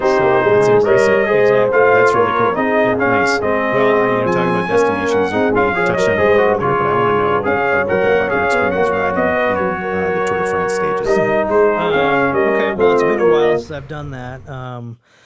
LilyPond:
<<
  \new Staff \with { instrumentName = "trumpet" } { \time 4/4 \tempo 4 = 141 c''2 dis''2 | f''4 cis''4 dis''4 f''4 | dis''2 gis''2 | fis''4 f''4 dis''4. cis''8~ |
cis''4. f''4 fis''4 f''8~ | f''8 fis''8 f''8 dis''4 cis''4.~ | cis''2 dis''4 c''4 | f''4 dis''4 f''8 dis''8 cis''8 dis''8 | }
  \new Staff \with { instrumentName = "horn" } { \time 4/4 g'4 gis'4 cis''4 c''4~ | c''4 ais'4 gis'2~ | gis'2. ais'4~ | ais'8 gis'4 cis''4 c''4 gis'8~ |
gis'4. cis''2~ cis''8~ | cis''2 b'4 ais'4~ | ais'2. gis'4~ | gis'4 ais'4 f'2 | }
  \new Staff \with { instrumentName = "trombone" } { \time 4/4 dis'2 ais'4 gis'4 | f'2 dis'4 cis'4 | c'2. cis'4~ | cis'8 dis'8 f'8 gis'8 ais'8 gis'8 fis'8 f'8~ |
f'4. gis'4 ais'4 gis'8~ | gis'8 fis'2.~ fis'8~ | fis'2 dis'2 | cis'2 c'4 ais4 | }
  \new Staff \with { instrumentName = "tuba" } { \time 4/4 c'8 ais8 gis4 g4 gis4 | a4 ais4 c'4 cis'4 | gis2 f4 ais4~ | ais8 c'8 cis'8 f8 fis8 gis4 cis8~ |
cis4. cis'4 fis8 ais8 cis'8 | b8 ais4 b4 fis4.~ | fis2 g4 gis4 | cis'4 g4 a4 ais4 | }
>>